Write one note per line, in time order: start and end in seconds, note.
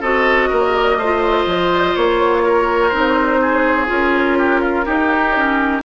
0.00 0.49 C4
0.00 0.99 F#4
0.00 0.48 A4
0.00 1.95 D#5
0.49 0.97 A#3
0.49 0.97 A#4
0.97 1.45 A3
0.97 2.43 C5
1.03 2.92 F4
1.46 1.94 F3
1.95 2.92 A#3
1.95 2.88 C#5
2.43 3.40 A#4
2.88 3.89 C4
2.88 3.86 D#4
2.88 3.85 C5
3.41 4.38 G#4
3.86 4.85 C#4
3.86 4.83 F4
3.86 5.81 A#4
4.38 4.60 G4
4.60 4.85 F4
4.85 5.34 D#4
4.85 5.81 D#4
4.85 5.81 G4
5.36 5.81 C#4